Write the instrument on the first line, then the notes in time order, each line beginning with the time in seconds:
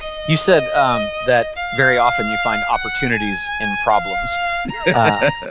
violin
0.00 D#5
1.55 F5
2.72 F#5
3.11 G#5
3.90 F5
4.68 A#5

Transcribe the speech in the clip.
You said um, that very often you find opportunities in problems. Uh,